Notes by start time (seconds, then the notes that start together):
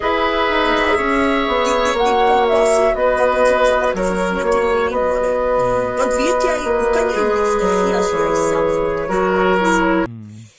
0.00 E4 G#4 B4 E5
0.49 D#4
0.97 C#4 C#5
1.47 B3
1.93 A#3 F#4 F#5
2.47 E5
2.94 B3 B4 D#5
3.93 F#3 A#4 C#5
4.42 A#3 C#5
4.91 B3 B4 D#5
6.64 A#3
7.12 G#3 G#4
7.60 F#3
8.10 E3 C#5
9.08 F#3 F#4 A#4
9.60 E4